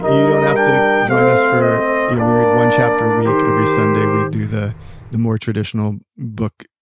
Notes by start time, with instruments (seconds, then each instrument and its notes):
0.00 tuba G3, trombone D#4, horn A#4, trumpet D#5
0.56 trombone D4, trumpet G5
1.07 tuba A3, trombone C4, horn C5, trumpet F5
1.61 trumpet D#5
2.17 tuba A#3, trombone D4, horn A#4, trumpet D5
3.24 tuba D#3, trombone G4, trumpet C5